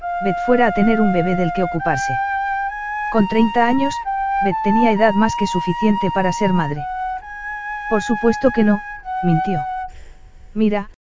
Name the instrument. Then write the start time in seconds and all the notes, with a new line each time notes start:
flute
0.00 F5
1.78 G5
2.68 G#5
3.13 A#5
4.04 G5
4.49 A5
4.95 A#5
6.74 F#5
7.21 G#5
9.01 F#5